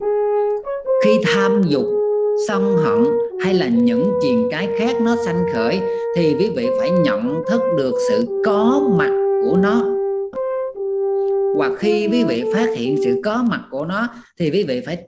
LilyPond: \new Staff \with { instrumentName = "horn" } { \time 4/4 \tempo 4 = 145 gis'4. cis''8 c''4 ais'4 | gis'2 ais'2 | fis'4 b'2 ais'4~ | ais'1 |
c''4. b'8 c''4 b'4 | g'1~ | g'4 c''4 g'2~ | g'8 f'8 e'4 a'4 g'4 | }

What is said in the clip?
Khi tham dục, sân hận hay là những chuyện cái khác nó sanh khởi thì quý vị phải nhận thức được sự có mặt của nó. Hoặc khi quý vị phát hiện sự có mặt của nó thì quý vị phải